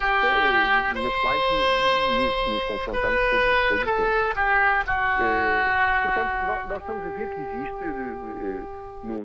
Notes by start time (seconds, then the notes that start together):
0.00 G4
0.95 C5
2.93 B4
3.86 A4
4.35 G4
4.86 F#4
6.79 G4